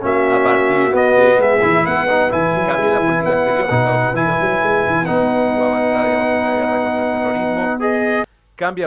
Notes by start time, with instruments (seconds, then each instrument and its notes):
0.00 tuba A#3, trombone C#4, horn F#4, trumpet E5
0.91 trombone B3, tuba B3, trumpet D#5
1.38 tuba G#3, horn G#4, trumpet E5
1.61 tuba E3, trombone E4
1.84 tuba B3, horn B4, trumpet F#5
2.08 trombone D#4
2.29 tuba E3, trombone E4, trumpet G#5
2.54 tuba F#3
2.76 tuba G#3
2.99 tuba E3
3.23 tuba B3, trumpet F#5
3.70 tuba B2, trombone D#4
4.12 tuba E3, trombone E4, trumpet G#5
4.40 tuba F#3
4.62 tuba G#3
4.86 tuba E3
5.05 tuba B3, trombone D#4, trumpet F#5
7.79 trombone G#4, trumpet D#5